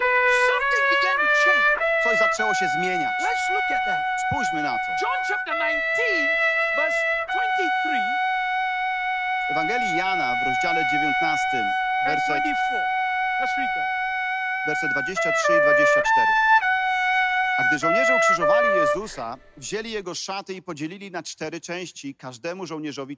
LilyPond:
\new Staff \with { instrumentName = "trumpet" } { \time 4/4 \tempo 4 = 101 b'4 cis''4 d''4 e''4 | fis''1~ | fis''4~ fis''16 e''2~ e''8.~ | e''16 fis''2.~ fis''8.~ |
fis''1~ | fis''1~ | fis''4. e''8 d''4 a''4 | fis''2 e''4 d''4 | }